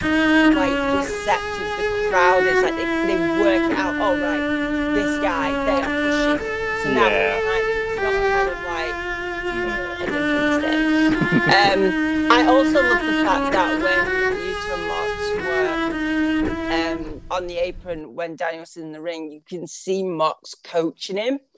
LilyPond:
\new Staff \with { instrumentName = "cello" } { \time 4/4 \tempo 4 = 113 dis'4 cis'4 gis'2 | fis'4 e'2 d'4~ | d'2 cis'4 d'4 | a'2. g'4 |
f'2. d'4 | dis'4 f'4 dis'2 | f'8 dis'8 cis'8 dis'8 f'8 fis'8 gis'4~ | gis'4 fis'8 e'8 dis'4 e'4 | }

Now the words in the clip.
like receptive the crowd is like they, they work it out oh right this guy they are pushing so now Yeah. we're behind him it's Behind not him. kind of like Mhm. uh, i don't understand um i also love the fact that when Yuta and Mox were um on the apron when daniel's in the ring you can see Mox coaching him